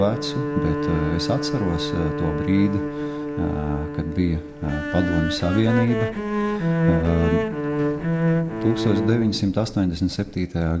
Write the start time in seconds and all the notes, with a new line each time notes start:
0.00 D3
4.69 D4
5.41 C#4
5.64 B3
5.88 A3
6.15 G#3
6.59 E3
7.05 A3
7.51 D3
8.02 E3
8.48 A2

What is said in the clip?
vecu, bet uh, es atceros uh, to brīdi, uh, kad bija Padomju Savienība. Uh, 1987.